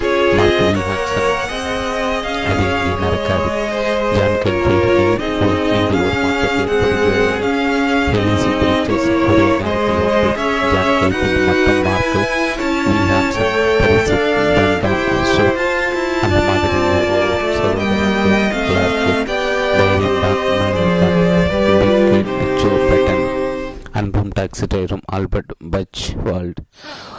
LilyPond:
<<
  \new Staff \with { instrumentName = "violin" } { \time 4/4 \tempo 4 = 81 cis''8 dis''8 fis''2 f''4 | dis''2 cis''4 dis''4 | f''4 fis''4 f''4 dis''4 | cis''4 dis''4 e''4 fis''4 |
gis''4 a''4 g''4 f''4 | g''4 a''2. | g''4 f''4 g''4 dis''4 | d''2 c''2 | }
  \new Staff \with { instrumentName = "violin" } { \time 4/4 gis'4 cis''4 dis''4. cis''8~ | cis''4 c''4 ais'4 gis'4~ | gis'1 | cis''4 c''4 cis''4 b'4~ |
b'4 cis''2 d''4 | c''2 d''2 | dis''2 d''4 c''4~ | c''4 b'4 g'2 | }
  \new Staff \with { instrumentName = "viola" } { \time 4/4 f'4 ais'4 gis'2~ | gis'2 f'4 dis'4 | cis'4 gis4 cis'4 dis'4 | e'4 gis'2 fis'4 |
e'2 a'2 | g'4 f'2. | ais4 c'4 g'2 | gis'4 g'8 f'8 dis'2 | }
  \new Staff \with { instrumentName = "cello" } { \time 4/4 cis'8 c'8 ais4 c'4 cis'4 | gis2 ais4 c'4 | cis'4 c'4 cis'4 c'4 | ais4 gis4 cis'4 dis'4 |
e'4 cis'4 a4 d'4 | e'4 f'8 e'8 d'8 c'8 ais8 a8 | g4 a4 b4 c'4 | f4 g4 c2 | }
>>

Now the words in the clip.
மார்க் வி ஹான்சன். அது இங்கே நடக்காது. ஜான் கென்ஃபீல்டு நீ நீங்கள் ஒரு மாற்றத்தை ஏற்படுத்த ஹெலிஸ் பிரிட்ஜஸ் ஒரே நேரத்தில் ஒன்று. ஜான் கெல்ஃபீல்டு மற்றும் மார்க் வி ஹான்சன் பரிசு பெண்டன் சோப் அந்த மாதிரி ஒரு சகோதரன் டேன் கிளார்க்கு தைரியம் Dan Millman Big Cat Joe Batten அன்பும் டாக்ஸி டிரைவரும் ஆல்பர்ட் பச் வேர்ல்ட்